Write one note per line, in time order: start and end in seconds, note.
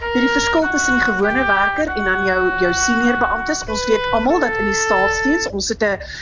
0.00 0.61 A#4
0.61 1.22 F#4
1.22 1.84 G4
1.86 3.67 F#4
3.67 4.28 B4
4.29 5.50 A4